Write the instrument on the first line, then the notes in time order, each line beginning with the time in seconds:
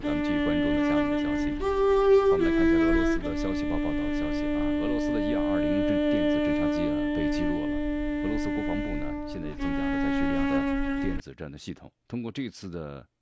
viola
0.03 D4
1.60 G4
2.40 E4
3.21 D4
9.57 C#4